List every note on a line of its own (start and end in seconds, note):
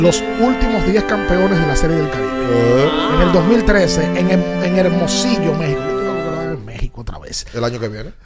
0.00 0.93 A3
0.00 0.94 C4
0.00 0.94 A4
0.00 0.95 F5
0.93 1.87 B3
0.93 1.89 D4
0.93 2.81 G4
0.93 1.88 G5
1.88 4.67 C4
1.88 2.82 C4
1.88 3.76 E5
2.82 3.76 A3
2.82 4.71 A4
3.77 4.70 F3
3.77 5.62 D5
4.67 5.62 G3
4.67 5.60 B3
4.67 6.58 G4
5.62 6.55 C3
5.62 6.55 G3
5.62 6.56 E5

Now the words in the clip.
Los últimos 10 campeones de la Serie del Caribe. Eh, En el 2013, en, Hem- en Hermosillo, México. Yo estoy loco que lo hagan en México otra vez. el año que viene.